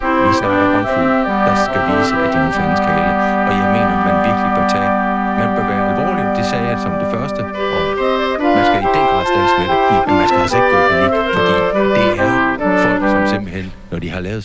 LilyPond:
<<
  \new Staff \with { instrumentName = "flute" } { \time 4/4 \tempo 4 = 143 c''4 d''4 e''4 d''4 | e''2 d''2~ | d''1~ | d''1~ |
d''2. dis''8 d''16 dis''16 | f''4 g''4 a''4 g''4 | a''4 g''8 f''8 e''4 d''4~ | d''4 c''4 d''4 b'4 | }
  \new Staff \with { instrumentName = "oboe" } { \time 4/4 g'1~ | g'1~ | g'1~ | g'1~ |
g'2 b'4 c''4 | b'4 c''2. | f''8 e''8 d''4. c''4. | b'4 g'4 a'4 g'4 | }
  \new Staff \with { instrumentName = "clarinet" } { \time 4/4 e'4 d'4 c'4 b4 | c'2 b2~ | b1~ | b1~ |
b2 g'2 | f'4 g'4 f'4 g'4 | f'4 g'4. a'16 ais'16 a'4 | g'8 f'8 e'4 d'2 | }
  \new Staff \with { instrumentName = "bassoon" } { \time 4/4 c'4 b4 c'4 g4 | c8 d8 e8 c8 g2~ | g1~ | g1~ |
g2. c'4 | d'4 e'4 f'4 e'4 | d'8 c'8 b4 c'4 f4 | g4 c4 fis4 g4 | }
>>